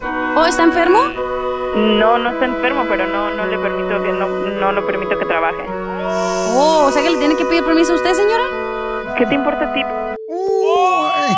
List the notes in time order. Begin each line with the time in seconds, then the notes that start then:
0.00 B2 D#4 F#4 B4
0.55 E4 C#5
1.12 B3 F#4 B4 D#5
1.70 A#3
2.25 G#3 E4 E5
3.39 F#3 F#4 D#5
4.52 E3 G#4 C#5
5.65 F#3 F#4 A#4
6.77 B3 B4 D#5
8.50 A3
9.03 G#3 B3 E5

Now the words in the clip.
¿O está enfermo? No, no está enfermo, pero no, no le permito que, no, no lo permito que trabaje. Oh, o sea que le tiene que pedir permiso a usted, señora. ¿Qué te importa a ti?